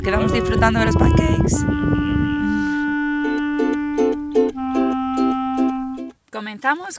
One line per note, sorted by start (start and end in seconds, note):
0.00 0.74 F#4
0.74 1.49 E4
1.51 4.51 D4
4.53 5.99 C4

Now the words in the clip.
quedamos Bye, bye. disfrutando de los pancakes. Yummy, yummy. Comenzamos